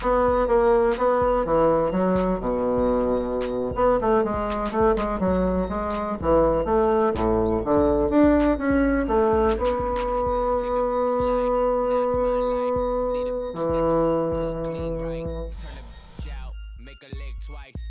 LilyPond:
\new Staff \with { instrumentName = "bassoon" } { \time 4/4 \tempo 4 = 124 b4 ais4 b4 e4 | fis4 b,2~ b,8. b16~ | b16 a8 gis4 a8 gis8 fis4 gis16~ | gis8. e4 a4 a,4 d16~ |
d8. d'4 cis'4 a4 b16~ | b1~ | b1 | e1 | }